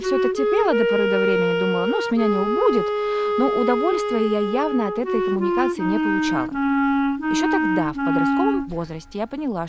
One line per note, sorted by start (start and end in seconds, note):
0.00 0.34 F#4
0.34 0.69 G#4
0.69 2.13 A#4
2.15 5.03 G#4
5.03 5.38 F#4
5.38 5.74 F4
5.75 6.48 D#4
6.50 7.18 C#4
7.18 7.91 D#4
7.94 8.66 C#4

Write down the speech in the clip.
все это терпела до поры до времени, думала, ну, с меня не убудет. Но удовольствия я явно от этой коммуникации не получала. Еще тогда, в подростковом возрасте, я поняла,